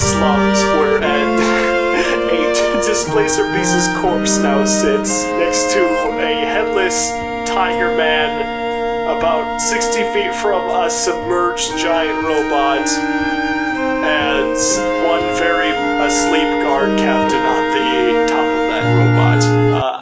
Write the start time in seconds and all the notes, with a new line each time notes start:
0.00 G3 G4 A#4 D5
1.00 A3 F4 C5 F5
2.02 A#3 D5
2.54 A#4
3.06 D#3 D#4 G5
3.54 F3
4.06 G3 D#5
5.07 G#3 C5 F5
6.09 A#3 A#4
7.10 D4
11.67 D#4 G5
12.72 D4
13.73 C4 C5
14.19 A#3
14.73 G#3 F5
15.74 D4 A#4
16.77 G3 D#4 D#5
17.30 G#3 F5
17.80 A#3
18.79 A#2 D4
19.33 G#4